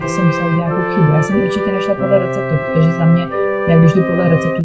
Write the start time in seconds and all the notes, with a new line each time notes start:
0.00 E3 G4 C5
0.65 F3 A4 D5
1.29 G3 G4 B4
1.97 C3 C5 E5
2.66 C4
3.29 G3 B4 D5
3.94 C4 C5 D#5